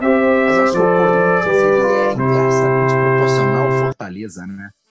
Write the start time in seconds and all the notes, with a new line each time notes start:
0.00 C4 G4 C5 E5
0.72 F3 A4 D5
1.44 G3 G4 B4
1.82 F4
2.15 C3 E4 G4 C5